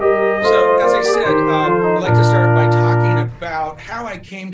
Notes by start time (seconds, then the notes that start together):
0.00 G3 G4 A#4 D#5
0.41 A3 F4 C5
0.81 A#3 D5
1.02 G4 A#4
1.13 G#4
1.23 D#3 G4 C5
1.62 F3 F4 A4
1.82 D#4
2.05 A#2 D4 F4 A#4